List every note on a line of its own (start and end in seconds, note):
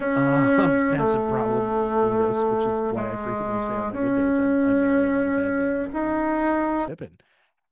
0.00 0.97 C#4
0.97 2.94 A3
2.95 3.92 G#3
3.92 5.88 C#4
5.93 6.88 D#4